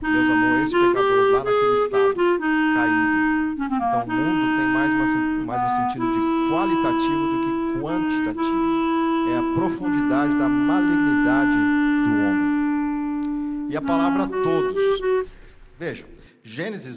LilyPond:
\new Staff \with { instrumentName = "clarinet" } { \time 4/4 \tempo 4 = 126 dis'4. f'8 g'4 gis'4 | g'8 f'8 dis'2~ dis'8 cis'16 c'16 | ais8 dis'2. b8~ | b8 e'2.~ e'8~ |
e'8 dis'4 e'2~ e'8~ | e'8 d'2.~ d'8~ | d'1~ | d'4 cis'4 fis'4 g'8 fis'8 | }